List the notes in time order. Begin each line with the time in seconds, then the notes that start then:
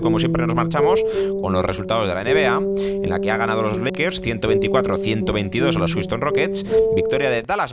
0.00 E3
0.76 A3
1.12 G3
1.49 F#3
2.25 G3
3.70 F#3
4.46 G3
5.19 F#3
5.56 E3
5.93 F#3
6.28 G3
6.69 A3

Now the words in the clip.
como siempre nos marchamos con los resultados de la NBA, en la que ha ganado los Lakers 124-122 a los Houston Rockets, victoria de Dallas